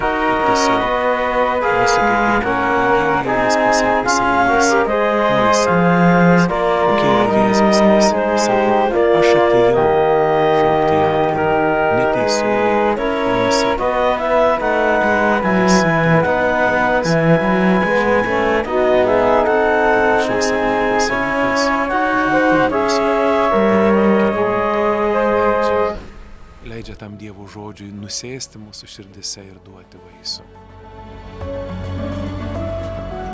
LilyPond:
<<
  \new Staff \with { instrumentName = "clarinet" } { \time 4/4 \tempo 4 = 74 dis''2 f''4 fis''4 | gis''4 f''4 dis''4 f''4 | d''4 dis''4 c''4 d''4 | dis''2 ais'4 b'4 |
cis''4 dis''8 e''8 fis''4 gis''4 | fis''4 gis''2 dis''8 e''8 | fis''4 gis''2 fis''4 | e''4. dis''2~ dis''8 | }
  \new Staff \with { instrumentName = "flute" } { \time 4/4 ais'4 b'2 ais'4 | gis'4. ais'8 c''2 | ais'2 gis'8 g'8 f'4 | g'2. gis'4 |
ais'4 b'2.~ | b'2. fis'8 gis'8 | a'4 gis'4 cis''4. c''8 | cis''2. c''4 | }
  \new Staff \with { instrumentName = "trombone" } { \time 4/4 fis'2 gis'4 cis'4 | dis'4 f'8 fis'16 g'16 gis'2 | f'4 dis'2 ais4~ | ais2 dis'2 |
e'4 fis'8 e'8 dis'4 e'4 | dis'4 e'4 b8 cis'8 dis'4~ | dis'2 e'4 fis'4 | gis'4 ais'4 gis'2 | }
  \new Staff \with { instrumentName = "cello" } { \time 4/4 dis'8 cis'8 b4 ais8 gis8 ais4 | c'4 cis'4 gis4 f4 | ais8 gis8 g4 gis4 ais4 | dis2. gis4 |
cis'4 b4 a8 gis8 fis8 e8 | b4 e8 fis8 gis8 a8 b4 | c'2 cis'4 dis'4 | cis'4 g4 gis2 | }
>>